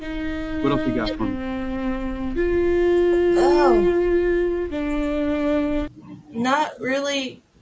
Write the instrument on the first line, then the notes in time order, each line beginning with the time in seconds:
viola
0.00 D#4
1.18 C4
2.36 F4
4.70 D4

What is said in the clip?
what else you got for me? Oh, not really.